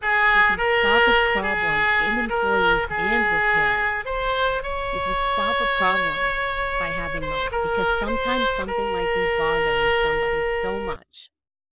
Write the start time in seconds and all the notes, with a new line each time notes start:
0.02 G#4
0.57 A#4
1.42 G#4
2.29 A#4
2.90 G#4
4.05 C5
4.62 C#5
7.21 C5
7.51 A#4
8.06 C5
8.67 A#4